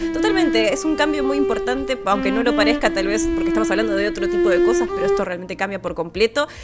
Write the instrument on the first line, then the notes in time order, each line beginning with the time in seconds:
viola
0.00 E4
0.68 G4
2.11 C4
2.45 D4
2.82 E4
4.18 F4
4.88 G4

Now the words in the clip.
Totalmente, es un cambio muy importante, aunque no lo parezca tal vez porque estamos hablando de otro tipo de cosas, pero esto realmente cambia por completo.